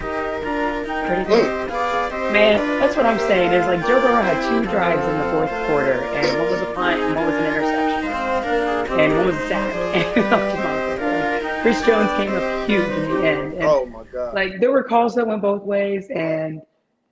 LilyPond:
<<
  \new Staff \with { instrumentName = "flute" } { \time 4/4 \tempo 4 = 142 dis''4 ais''4 g''4 dis''4 | f''4 dis''4 d''4 e''4 | f''4 g''2 f''4~ | f''2 d''2 |
gis''2 g''4 f''4~ | f''4 dis''4 c''4 d''4~ | d''4 dis''4 f''4 g''4~ | g''4 dis''4 d''8 c''4. | }
  \new Staff \with { instrumentName = "viola" } { \time 4/4 ais'2. c''4 | d''4 c''4 b'4 c''4~ | c''4 d''4 c''8 g'8 a'4~ | a'4 c''4 ais'2 |
gis'4 ais'2 c''4 | ais'8 gis'8 g'4 c''2 | b'4 c''4 ais'4. c''8 | d''4 c''4 b'4 g'4 | }
  \new Staff \with { instrumentName = "cello" } { \time 4/4 g'4 f'4 dis'8 f'8 g'4 | gis'4 g'4 f'4 g'4 | f'2 e'4 c'4~ | c'4 f'2. |
dis'4 f'4 dis'4~ dis'16 c'8. | d'4 c'8 d'8 dis'4 gis'4 | g'2 f'4 dis'4 | d'4 g'4 f'8 dis'4. | }
  \new Staff \with { instrumentName = "bassoon" } { \time 4/4 dis'4 d'4 dis'4 c'4 | b4 c'4 d'4 c'8 ais8 | a4 ais4 c'4 f4~ | f4 a4 ais2 |
c'4 d'4 dis'4 gis4 | ais4 c'8 ais8 gis8 g8 f4 | g4 c'4 d'4 dis'4 | b4 c'4 g4 c4 | }
>>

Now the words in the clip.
Ready to mm. go? Man, that's what I'm saying. Is like Joe Burrow had two drives in the fourth quarter, and one was a punt and one was an interception, and one was a sack, and we left him out there. Like Chris Jones came up huge in the end, and Oh my god. like there were calls that went both ways, and